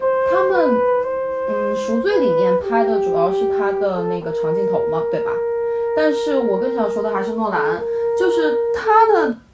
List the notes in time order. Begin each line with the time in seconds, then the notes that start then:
0.00 C5
0.52 B4
1.03 C5
2.09 B4
2.61 G4
3.94 A4
4.22 A#4
7.52 A4
7.78 A#4
8.82 A4